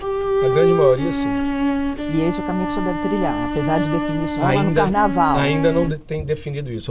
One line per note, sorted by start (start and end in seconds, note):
0.00 0.97 G4
0.97 1.95 C#4
1.97 4.92 D4
4.93 5.91 C#4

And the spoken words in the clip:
A grande maioria, sim. E esse é o caminho que o senhor deve trilhar, apesar de definir só ainda, lá no carnaval. Ainda não de, tem definido isso.